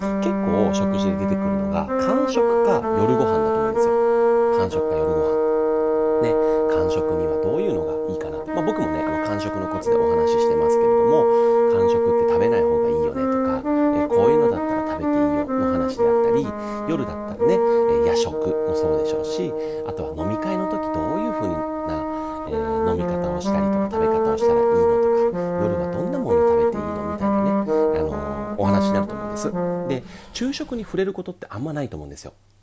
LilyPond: \new Staff \with { instrumentName = "bassoon" } { \time 4/4 \tempo 4 = 64 g2 c'8 ais8 a4 | ais4 dis2.~ | dis4 dis'4. ais4.~ | ais2 c'8 d'8 ais8 dis'8 |
d'8 c'8 ais8 gis4 ais4 dis8~ | dis4. dis'2~ dis'8 | a8 f8 g8 a8 ais4 f4 | ais8 gis8 g8 dis8 gis8 g8 gis8 f8 | }